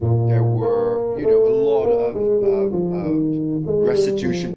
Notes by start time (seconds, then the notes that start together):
0.00 A#2
0.60 A#3
1.23 A3
1.83 A#3
2.13 G#3
2.41 G3
2.72 F3
3.01 D#3
3.66 G#3
3.92 G3
4.23 F3